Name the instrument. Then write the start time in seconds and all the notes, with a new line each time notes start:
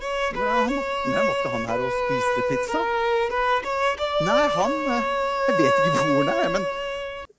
violin
0.00 C#5
0.35 B4
0.68 C#5
1.68 B4
2.67 A#4
3.30 B4
3.64 C#5
3.98 D5
4.63 C#5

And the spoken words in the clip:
hvor, er, han Morten? Var ikke han her og spiste pizza? Nei, han eh, Jeg vet ikke hvor han er. men